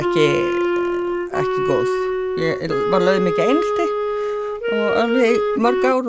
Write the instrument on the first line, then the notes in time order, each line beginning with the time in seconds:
clarinet
0.00 F4
1.30 F#4
2.67 G#4
4.61 A#4
5.25 G#4
5.62 F#4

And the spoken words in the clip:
ekki, ekki góð. Ég var lögð mikið einhaldi og alveg mörg ár